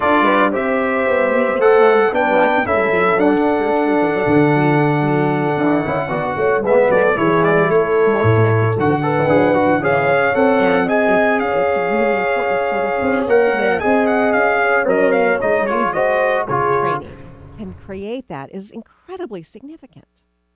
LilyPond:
<<
  \new Staff \with { instrumentName = "trumpet" } { \time 4/4 \tempo 4 = 113 d''4 e''2 fis''4 | g''4 e''4 fis''2~ | fis''1~ | fis''8 e''8 d''8 cis''8 d''8 cis''4.~ |
cis''8 fis''2 f''4 fis''8~ | fis''8 gis''4 f''2~ f''8~ | f''4 fis''4 gis''8 fis''8 f''4 | dis''8 f''8 dis''8 cis''8 dis''4 cis''4 | }
  \new Staff \with { instrumentName = "horn" } { \time 4/4 a'8 b'8 c''2. | b'4 a'2.~ | a'2.~ a'8 d''8 | cis''8 b'8 a'8 gis'4 a'4.~ |
a'4 b'4. cis''4.~ | cis''8 dis''4 cis''2~ cis''8~ | cis''2 dis''4. cis''8~ | cis''2 c''4 gis'4 | }
  \new Staff \with { instrumentName = "trombone" } { \time 4/4 f'4 g'2 a'4 | d'4 e'4 d'2~ | d'2. e'8 fis'8~ | fis'8 b4 e'2~ e'8~ |
e'8 fis'8 a'8 gis'8 fis'8 gis'4 a'8~ | a'8 gis'2.~ gis'8~ | gis'4 ais'4 gis'2 | ais'4 dis'8 f'8 fis'4 f'4 | }
  \new Staff \with { instrumentName = "tuba" } { \time 4/4 d'4 c'4 b4 a4 | b4 cis'4 d'2 | d2~ d8 d'8 cis'8 b8 | a8 gis8 fis8 e4 a4 a,8~ |
a,8 d4 d'4 cis'4 c'8~ | c'4. cis'2~ cis'8~ | cis'8 c'8 ais4 c'4 cis'4 | fis4 gis2 cis4 | }
>>